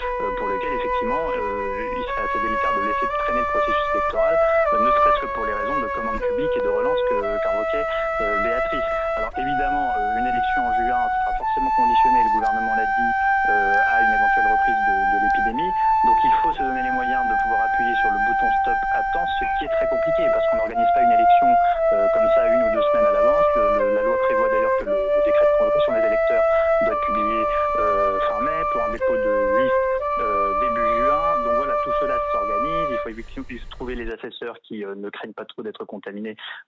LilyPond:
\new Staff \with { instrumentName = "flute" } { \time 4/4 \tempo 4 = 58 b'2 cis''4 d''4 | e''8 d''8 cis''4 b'4 e''4~ | e''4 fis''2 a''4 | g''2. a''4 |
g''2. e''4 | f''4 e''4 d''4 c''4 | d''4 e''4 d''2 | c''4 d''2. | }